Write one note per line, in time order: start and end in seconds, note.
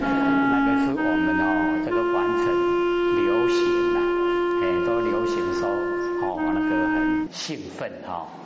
0.00 0.94 C#4
0.94 1.87 D#4
1.87 6.32 F4
6.33 7.27 D#4